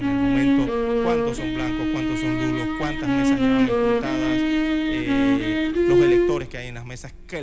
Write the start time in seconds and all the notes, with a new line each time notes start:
0.00 C#4
0.67 A#3
1.38 D#4
3.05 C#4
3.37 C4
3.68 A#3
4.04 D#4
5.05 C#4
5.40 D#4
5.74 F4